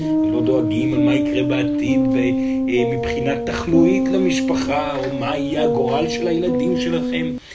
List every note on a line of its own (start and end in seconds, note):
0.00 0.92 D#4
0.94 1.86 D4
1.86 2.76 C4
2.76 3.68 A#3
3.71 4.64 C4
4.65 5.56 C#4
5.56 6.46 A#3
6.46 7.38 B3